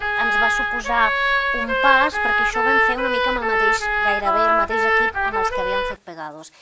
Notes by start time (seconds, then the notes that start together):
0.00 G#4
0.84 C#5
1.67 C5
2.12 G#4
2.53 A4
2.97 B4
3.40 A4
3.80 G#4
4.24 E4
4.69 A4
5.14 G4
5.31 A4
5.50 B4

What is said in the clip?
ens va suposar un pas, perquè això ho vam fer una mica amb el mateix, gairebé el mateix equip amb els que havíem fet Pegados.